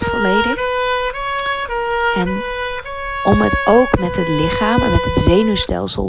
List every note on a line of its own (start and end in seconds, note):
0.00 0.56 A#4
0.56 1.13 B4
1.13 1.68 C#5
1.68 2.25 A#4
2.25 2.81 B4
2.84 3.96 C#5
3.96 5.66 B4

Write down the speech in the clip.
volledig. En om het ook met het lichaam en met het zenuwstelsel